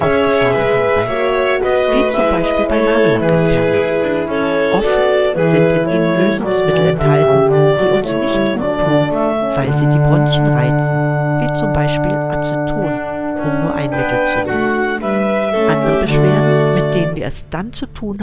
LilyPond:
<<
  \new Staff \with { instrumentName = "clarinet" } { \time 4/4 \tempo 4 = 112 e''2. dis''4 | e''8 dis''8 cis''4 b'2 | cis''4 d''4 b'4 cis''4 | d''4 e''4 d''4 cis''4 |
d''4 e''4 fis''2~ | fis''1~ | fis''2 g''4 fis''4 | e''2 d''2 | }
  \new Staff \with { instrumentName = "violin" } { \time 4/4 cis''4 b'4 cis''4 b'4~ | b'4 a'4 gis'2 | a'2 gis'4 a'4~ | a'1~ |
a'1~ | a'1~ | a'2 b'4 fis'4 | b'4 a'8 g'8 fis'2 | }
  \new Staff \with { instrumentName = "horn" } { \time 4/4 gis'2 fis'2 | e'1~ | e'4 fis'4 e'2 | fis'4 g'4. fis'8 e'4 |
d'4. cis'8 d'2~ | d'1~ | d'1~ | d'4 cis'4 a2 | }
  \new Staff \with { instrumentName = "double bass" } { \time 4/4 cis'4 gis4 ais4 b8 a8 | gis4 a4 e4 e'8 d'8 | cis'4 b4 e4 a8 g8 | fis8 e8 d8 cis8 d8 fis8 a8 g8 |
fis8 d8 a4 d2~ | d1 | d'4 cis'4 b4 a4 | g4 a4 d2 | }
>>